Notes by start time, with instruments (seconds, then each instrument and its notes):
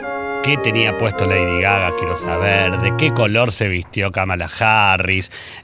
0.00 tuba C#4, trombone C#4, horn G#4, trumpet F5
0.54 tuba G3, horn A#4, trumpet D#5
1.09 tuba A3, trombone C4, horn C5, trumpet F5
1.65 tuba A#3, trombone F4, horn A#4, trumpet C#5
2.20 tuba F3, trombone D#4, horn A4, trumpet C5
2.47 trombone C#4, trumpet A#4
2.73 tuba A#2, horn F4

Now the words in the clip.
¿Qué tenía puesto Lady Gaga? Quiero saber. ¿De qué color se vistió Kamala Harris?